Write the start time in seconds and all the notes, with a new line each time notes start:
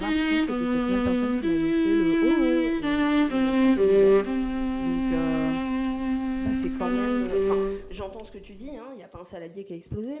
0.00 D#4
0.47 B3
1.42 E4
2.82 D4
3.30 C4
3.77 G3
4.24 C4
6.80 B3
7.30 G3